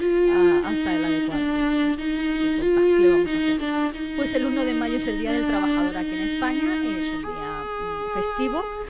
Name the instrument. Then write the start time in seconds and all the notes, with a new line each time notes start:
viola
0.00 F4
0.63 D#4
1.31 D4
1.98 D#4
2.61 F4
3.25 D#4
3.59 D4
3.94 D#4
5.25 D4
5.91 D#4
7.23 G#4